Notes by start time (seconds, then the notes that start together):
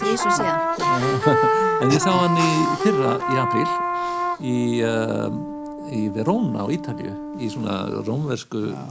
0.00 G4
0.20 F4
0.39 E4
0.80 F4
1.00 G4
1.21 A4
1.81 G4
2.00 F4
2.79 G4
3.19 F4
4.39 D4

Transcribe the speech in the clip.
þrís og síðan. en ég sá hann í fyrra í apríl í, uh, í Verona á Ítalju í svona rómversku